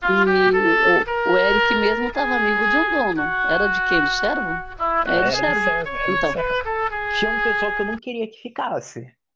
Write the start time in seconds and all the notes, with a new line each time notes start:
0.02 F4
0.25 G4
0.52 A4
1.06 A#4
2.14 G#4
3.16 F#4
4.78 E4
5.05 F#4
5.32 G#4
5.84 C#5
6.37 B4
6.64 A4
6.90 G#4